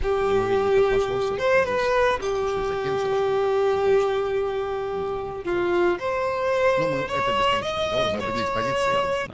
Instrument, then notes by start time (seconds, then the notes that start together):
violin
0.02 G4
1.38 C5
1.65 B4
2.20 G4
5.44 F4
5.99 C5
7.08 C#5
7.62 D#5
8.20 C#5